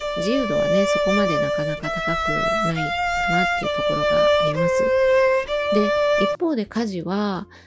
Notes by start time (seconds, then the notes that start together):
0.00 D5
1.83 E5
2.74 F5
3.63 D5
4.55 C5
5.47 D5